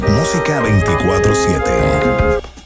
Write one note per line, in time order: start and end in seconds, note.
0.00 1.21 C#4
0.00 0.80 G4
0.00 0.79 A#4
0.00 1.58 D#5
0.80 1.60 G#4
0.80 2.40 G#4
1.21 1.61 C4
1.58 2.00 A#3
1.58 2.40 C5
1.58 2.38 F5
2.00 2.40 G#3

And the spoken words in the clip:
música 24-7.